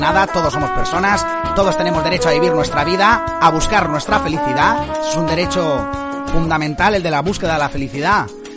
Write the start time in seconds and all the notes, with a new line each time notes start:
0.00 D#4
0.28 E4
0.52 F#4
1.10 E4
1.62 D#4
2.16 B3
2.69 E4
4.05 C#4
4.34 D4
4.87 D#4
5.40 C#4